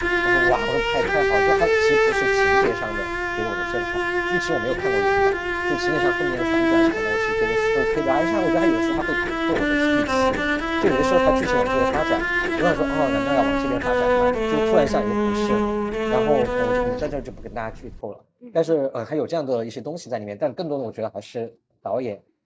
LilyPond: \new Staff \with { instrumentName = "cello" } { \time 4/4 \tempo 4 = 113 f'4 ais'4 g'4 a'4 | g'4 f'2.~ | f'4 g'4 f'2 | e'4 a'2 e'4~ |
e'4 f'8 e'8 d'4 c'8 d'8 | e'8 c'4 b8 c'8 e'8 f'8 e'16 d'16 | cis'2 b4 a4 | gis2 a4 b4 | }